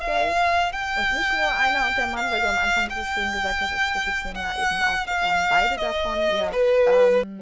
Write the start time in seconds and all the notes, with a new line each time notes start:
0.00 F5
0.72 G5
2.16 F5
2.89 G5
4.34 F#5
5.06 F5
5.77 D#5
6.52 B4